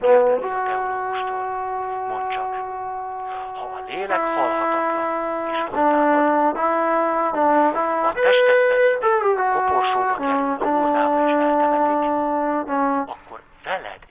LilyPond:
\new Staff \with { instrumentName = "trombone" } { \time 4/4 \tempo 4 = 147 b4 fis'2.~ | fis'1~ | fis'2 e'2~ | e'2 d'2 |
e'2 d'4 e'4 | b'2 a'8 g'8 fis'4~ | fis'4 cis'4 d'2~ | d'2. cis'4 | }